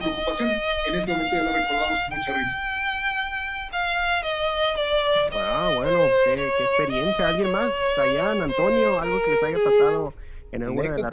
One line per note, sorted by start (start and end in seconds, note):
0.00 1.06 D#5
1.06 2.10 F5
2.10 3.69 G5
3.72 4.22 F5
4.22 4.75 D#5
4.75 5.29 D5
5.31 5.84 D#5
5.84 6.37 C5
6.37 6.89 C#5
6.89 7.42 D#5
7.42 8.48 C#5
8.48 9.01 C5
9.02 9.54 A#4
9.54 10.07 G#4